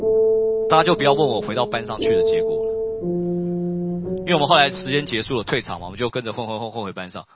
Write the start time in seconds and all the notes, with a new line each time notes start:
0.00 A3
0.97 G#3
2.01 A3
3.01 F3
4.04 F#3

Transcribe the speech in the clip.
大家就不要问我回到班上去的结果了，因为我们后来时间结束了退场嘛，我们就跟着混混混混回班上。